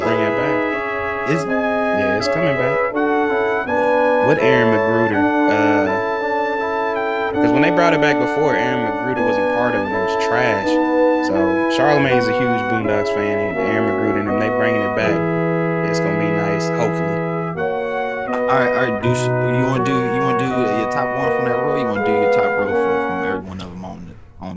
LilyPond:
<<
  \new Staff \with { instrumentName = "trumpet" } { \time 4/4 \tempo 4 = 82 e''2 gis''4 e''4 | fis''4 gis''4 a''4 fis''4 | a''4. g''8 fis''2~ | fis''8 gis''4 a''2 gis''8~ |
gis''8 fis''4 e''2 dis''8~ | dis''8 e''2.~ e''8 | fis''4 dis''4 b'4 cis''4 | dis''2 f''4 fis''4 | }
  \new Staff \with { instrumentName = "horn" } { \time 4/4 b'4 cis''4 dis''4 cis''8 b'8 | a'4 b'4 cis''4 a'4~ | a'1~ | a'8 b'4 a'4 b'4.~ |
b'4. gis'4 fis'4 b'8~ | b'1 | cis''4 b'4 fis'4 ais'4 | b'2. ais'4 | }
  \new Staff \with { instrumentName = "trombone" } { \time 4/4 gis'1 | fis'8 e'8 d'4 e'4 d'4 | e'8 d'8 e'4 d'2~ | d'4. e'4 b4 e'8~ |
e'8 fis'4 e'4 cis'4 fis'8~ | fis'8 gis'2.~ gis'8 | fis'2 dis'4 fis'4~ | fis'2 b4 cis'4 | }
  \new Staff \with { instrumentName = "tuba" } { \time 4/4 e'8 dis'8 cis'4 c'4 cis'4 | d'8 cis'8 b4 a4 d'4 | cis'2 d'4. cis'8~ | cis'8 b4 cis'4 dis'4 e'8~ |
e'8 b4 cis'4 ais4 b8~ | b8 e2.~ e8 | ais4 b4 b,4 fis4 | b4 ais4 gis4 ais4 | }
>>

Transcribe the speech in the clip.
bring uh, it back. Is it? Yeah, it's coming back. Bet. What Aaron McGruder? Uh, because when they brought it back before, Aaron McGruder wasn't part of it. and It was trash. So Charlemagne's a huge Boondocks fan. and Aaron McGruder and them, they bringing it back. Mm-hmm. It's gonna be nice. Hopefully. All right, all right, douche. You want to do you want to do your top one from that row? You want to do your top row for from every one of them on the on